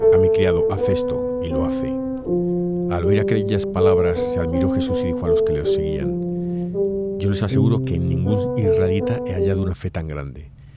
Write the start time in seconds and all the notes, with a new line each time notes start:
0.00 A3
0.76 B3
1.50 C4
2.26 F3
3.01 G3
3.77 A3
4.14 B3
4.51 C4
4.87 B3
5.24 A3
5.62 G3
6.00 F3
6.73 G3
7.50 C3
8.25 B3
8.62 A3
8.99 B3
9.35 G3